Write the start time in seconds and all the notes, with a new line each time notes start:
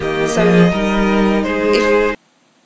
0.00 D#3 A#3 G4 D#5
0.35 F3 G#4
0.71 G3 D#4 A#4
1.43 G#3 G#4 C5